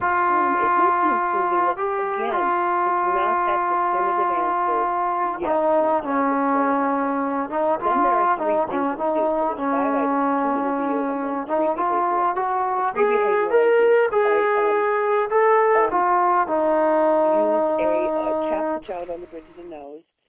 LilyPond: \new Staff \with { instrumentName = "trombone" } { \time 4/4 \tempo 4 = 102 f'2. g'4 | f'1~ | f'4~ f'16 dis'4 cis'4.~ cis'16~ | cis'8. dis'8 f'4 dis'8 cis'8 dis'8.~ |
dis'16 cis'2.~ cis'16 dis'8 | f'4 fis'4 gis'4 ais'4 | gis'2 a'4 f'4 | dis'1 | }